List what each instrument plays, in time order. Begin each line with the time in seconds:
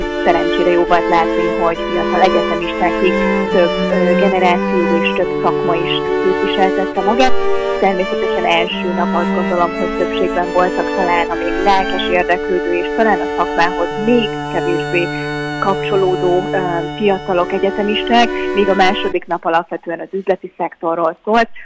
0.00 cello D4, viola F4, violin A4 D5
0.87 cello A3, viola E4, violin C5
1.74 cello G#3, viola F4, violin B4 D5
2.60 cello A3, viola E4, violin A4 C5
3.03 cello G3
3.49 cello F#3, viola D4, violin D5
3.90 violin C5
4.33 cello G3, violin G4 B4
5.18 cello D3, violin F#4 A4
6.08 cello D4
6.95 cello B3, violin G4 D5
7.18 cello A#3
7.80 cello A3, violin A4
8.70 cello G3, violin A#4 E5
9.56 cello A3, viola C#4, violin A4
10.41 cello B3, viola D4, violin A5
11.30 cello C#4, viola E4, violin G5
11.73 cello A3, viola C#4
12.17 cello D4, viola D4, violin F#5
13.90 cello D3
17.38 cello D4, viola F#4
18.26 violin B4